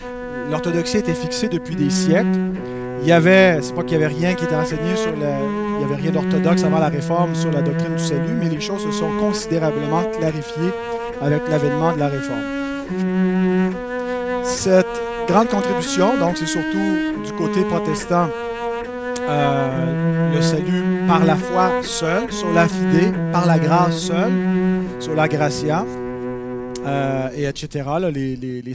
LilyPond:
\new Staff \with { instrumentName = "cello" } { \time 4/4 \tempo 4 = 70 b2 fis4 b,4~ | b,4 b8 a8 gis4 fis4 | e2 gis4 a4 | ais4 b4 cis'4 fis4 |
b4 ais4 b8 cis'8 dis'4 | gis4 ais4 b4 e4 | fis4 b8 ais8 gis8 fis8 e4 | fis4 b,2. | }